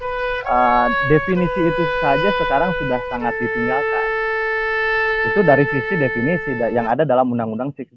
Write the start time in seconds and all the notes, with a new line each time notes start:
0.00 B4
0.44 C#5
1.35 B4
3.20 A4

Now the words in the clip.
Uh, definisi itu saja sekarang sudah sangat ditinggalkan itu dari sisi definisi yang ada dalam Undang-Undang